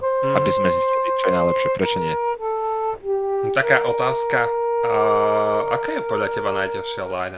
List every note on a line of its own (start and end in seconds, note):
0.00 1.79 C5
1.79 2.36 A#4
2.36 2.96 A4
3.00 3.59 G4
3.59 7.15 A#4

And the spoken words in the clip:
mm-hmm. aby sme zistili, čo je najlepšie, prečo nie. Taká otázka, uh, aká je podľa teba najťažšia line